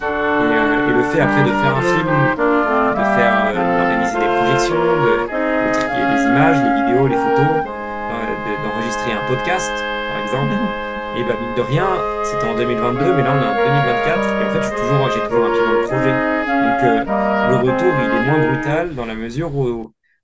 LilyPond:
<<
  \new Staff \with { instrumentName = "flute" } { \time 4/4 \tempo 4 = 102 a'2 ais'4 c''4 | d''4 e''4 f''2 | cis''4 dis''4 f''2 | g''4 gis''2.~ |
gis''1 | dis''2 f''2 | dis''2 cis''4 dis''4 | f''4 dis''4 c''4 ais'4 | }
  \new Staff \with { instrumentName = "oboe" } { \time 4/4 fis'2 g'8 ais'8 a'8 g'8 | f'4 g'4 a'4 c''4 | ais'4 gis'2. | ais'4 c''2.~ |
c''1~ | c''2 cis''2~ | cis''4 c''4 ais'4 gis'4~ | gis'4 ais'4 gis'2 | }
  \new Staff \with { instrumentName = "clarinet" } { \time 4/4 d'2. f'8 dis'8 | d'8 c'8 ais4 c'4 f'4~ | f'4 dis'4 cis'2~ | cis'4 dis'2.~ |
dis'1 | gis'2. ais'4~ | ais'4 gis'4 f'4 dis'4 | cis'4 ais4 c'8 cis'8 dis'4 | }
  \new Staff \with { instrumentName = "bassoon" } { \time 4/4 d2 g4 f4 | ais8 a8 g4 f4 a4 | ais4 c'4 cis'2 | ais4 gis2.~ |
gis1~ | gis2 cis'8 c'8 ais8 gis8 | g4 gis4 ais4 c'4 | cis'4 g4 gis4 dis4 | }
>>